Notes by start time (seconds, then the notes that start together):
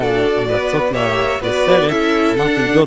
0.00 D4 F#4 A4 D5
0.48 B3 B4
0.92 A#3 G4 C#5 E5
1.39 B3 F#4 B4 D5
1.87 C#4 E4 A4 E5
2.36 D4 F#5